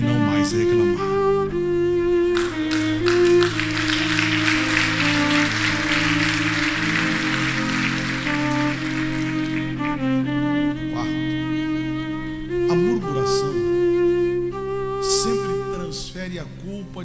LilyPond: \new Staff \with { instrumentName = "viola" } { \time 4/4 \tempo 4 = 120 d'4 f'4 g'4 f'4~ | f'4 dis'4 f'4 dis'4~ | dis'2 d'4 dis'4~ | dis'1~ |
dis'8 d'4 dis'2 d'8 | c'8 d'4 dis'2~ dis'8~ | dis'4 f'4 g'4 f'4~ | f'4 g'2. | }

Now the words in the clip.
não mais reclamar. murmuração sempre transfere a culpa